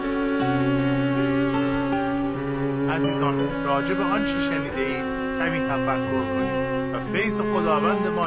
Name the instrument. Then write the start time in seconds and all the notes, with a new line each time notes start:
cello
0.00 C#4
2.34 C#3
3.50 C#4
4.73 C4
7.06 G#3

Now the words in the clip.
عزیزان راجع به آنچه شنیده اید کمی تفکر کنید و فیض خداوند ما